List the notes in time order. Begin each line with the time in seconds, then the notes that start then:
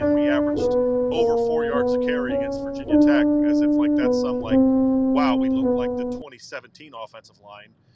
0.00 D4
0.58 B3
1.15 A#3
1.72 B3
2.28 C#4
2.89 D4
4.01 B3
4.50 C4
5.62 B3